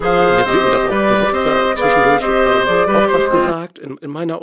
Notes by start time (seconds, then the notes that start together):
0.00 F3 G#4 C5 F5
0.43 C4 G4 D#5
0.89 G3 B4 D5
1.31 C4 C5 D#5
1.75 B3 G#4 D5 F5
2.19 C4 G4 C5 D#5
2.65 F3 G#4 D5
2.86 G3 G4 B4
3.07 G#3 C5
3.29 C4 F4